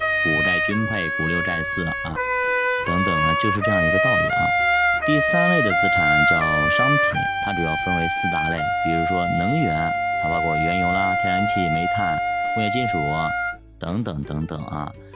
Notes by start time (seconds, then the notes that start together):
0.00 D#5
0.70 C#5
2.15 B4
2.85 C#5
3.60 D#5
4.29 F5
5.01 D#5
5.69 F5
6.40 D5
7.14 G5
8.57 F5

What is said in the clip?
股债均配、股六债四啊等等啊，就是这样一个道理啊。第三类的资产叫商品，它主要分为四大类，比如说能源，它包括原油啦、天然气、煤炭。工业金属等等等等啊，